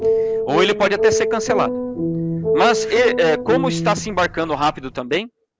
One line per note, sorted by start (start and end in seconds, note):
0.00 0.48 A3
0.48 0.96 G#3
0.96 1.46 A3
1.46 1.95 B3
1.95 2.43 E3
2.43 2.93 A3
2.95 3.45 B3
3.47 3.97 E3